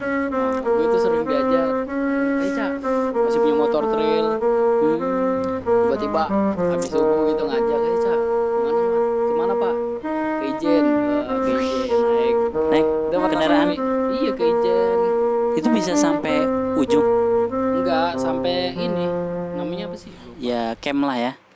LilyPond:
\new Staff \with { instrumentName = "bassoon" } { \time 4/4 \tempo 4 = 96 cis'8 c'8 ais4 c'4 cis'4~ | cis'8 c'8 ais4 a4 ais4 | c'4 ais8 gis8 g8 f8 dis4 | ais1 |
dis'4 d'4 c'4 ais4 | dis4 dis'8 d'8 c'4 ais4~ | ais4 dis'8 d'8 c'4 ais4 | c'4 c4 f2 | }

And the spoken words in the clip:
Nah gue itu sering diajak. Ayo ayo cak. Masih punya motor trail. Hmm, tiba-tiba habis subuh gitu ngajak eh cak ke mana pak ke mana pak? Ke Ijen. Wah ke Ijen naik. Naik Itu kendaraan? kali- iya ke Ijen. Itu bisa sampai ujung. enggak sampai ini. Namanya apa sih? Lupa. Ya camp lah ya.